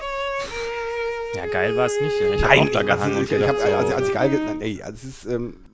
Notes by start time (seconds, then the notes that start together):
0.00 C#5
0.49 A#4
1.41 G#4
3.04 G4
3.28 G#4
3.97 G4
4.17 D#4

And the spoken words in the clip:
Ja, geil war es nicht. Ne? Ich habe auch da gehangen also, und ich, ich hab, so, als, als ich geil, ge- nein, nee, also ist, ähm,